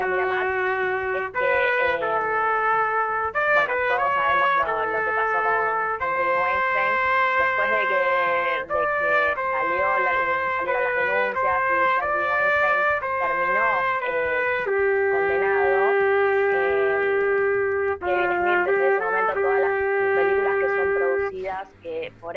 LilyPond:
\new Staff \with { instrumentName = "trumpet" } { \time 4/4 \tempo 4 = 90 fis'2 b'4 a'4~ | a'4 d''8 b'8 cis''4 a'4~ | a'4 c''2.~ | c''4 d''4 c''2 |
b'4 c''4 d''4. c''8~ | c''4 b'4 g'2~ | g'2. f'4 | g'8 a'8 g'2. | }